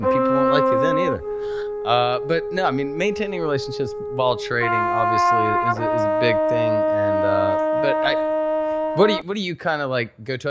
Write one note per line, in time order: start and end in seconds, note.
0.02 1.16 C4
1.16 4.60 G#4
4.60 5.75 F4
5.76 9.22 D#4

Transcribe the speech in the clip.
and people won't like you then either. Uh, but no, I mean, maintaining relationships while trading obviously is a, is a big thing. And uh, but I, what do you what do you kind of like go to?